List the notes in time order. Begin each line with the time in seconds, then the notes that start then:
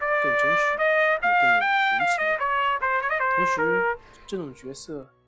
0.00 D5
0.78 D#5
1.22 F5
1.61 G5
1.99 F5
2.18 D#5
2.39 C#5
2.81 C5
3.01 C#5
3.09 D#5
3.19 C5
3.58 A#4